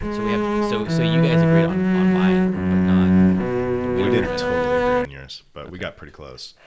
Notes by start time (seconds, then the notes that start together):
0.02 G#3
0.87 E3
1.69 F#3
2.55 F#2
3.39 B2
4.25 B3